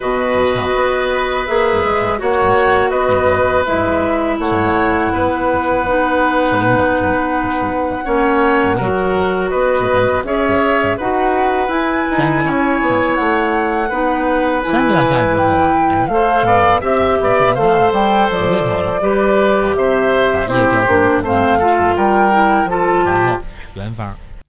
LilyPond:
<<
  \new Staff \with { instrumentName = "flute" } { \time 4/4 \tempo 4 = 82 dis''2 e''4 fis''4 | dis''4 e''4 fis''2~ | fis''1~ | fis''4 dis''4 e''4 fis''4 |
gis''2 fis''2 | gis''4 g''4 f''4 e''4 | f''8 g''8 d''2 e''4 | c''4 f''4 g''4 a''4 | }
  \new Staff \with { instrumentName = "oboe" } { \time 4/4 b'2. cis''4 | b'2 cis''4 b'4~ | b'2. cis''4 | ais'4 b'4 cis''4 b'4~ |
b'4 cis''2 b'4~ | b'2 c''8 d''8 e''8 d''8 | c''2 b'4 c''4 | g'4 c''8 a'8 ais'4 a'8 g'8 | }
  \new Staff \with { instrumentName = "clarinet" } { \time 4/4 fis'2 gis'4 fis'4~ | fis'4 e'2. | dis'2. cis'4 | fis'2 gis'4 fis'4 |
e'2. dis'4 | e'2 a'4 g'4 | a'2 g'2 | e'8 d'8 c'8 f'4 e'8 f'4 | }
  \new Staff \with { instrumentName = "bassoon" } { \time 4/4 b,4 b4 ais8 gis8 ais4 | b4 gis4 a4 b4~ | b2. ais4 | fis4 b4 cis'4 dis'4 |
e'8 dis'8 cis'8 b8 a4 b4 | e2 a8 b8 c'8 b8 | a8 g8 f4 g4 c4 | c'8 ais8 a4 g4 f4 | }
>>